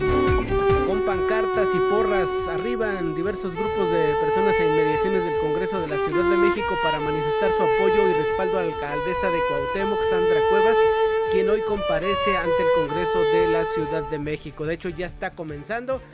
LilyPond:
\new Staff \with { instrumentName = "violin" } { \time 4/4 \tempo 4 = 135 fis'4 g'4 fis'2~ | fis'1 | a'1~ | a'4~ a'16 g'8 f'4 ais'4 a'16~ |
a'1 | b'2 a'2~ | a'2~ a'8 d''8 cis''4 | b'4 a'2. | }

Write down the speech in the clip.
Con pancartas y porras arriban diversos grupos de personas en inmediaciones del Congreso de la Ciudad de México para manifestar su apoyo y respaldo a la alcaldesa de Cuauhtémoc, Sandra Cuevas, quien hoy comparece ante el Congreso de la Ciudad de México. De hecho, ya está comenzando.